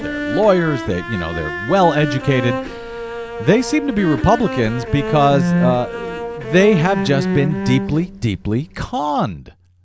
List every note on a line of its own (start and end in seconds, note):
0.00 0.44 D4
0.46 0.90 E4
0.90 1.79 F4
1.80 2.20 D4
2.20 2.64 C4
2.66 3.97 A#3
3.97 4.19 D#4
4.21 4.41 D4
4.41 4.63 C4
4.66 4.86 A#3
4.86 5.30 A3
5.30 5.74 F3
5.74 6.40 A#3
6.43 6.86 A3
6.86 7.08 G3
7.08 7.49 F#3
7.49 7.94 G3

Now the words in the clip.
They're lawyers. They, you know, they're well educated. They seem to be Republicans because uh, they have just been deeply, deeply conned,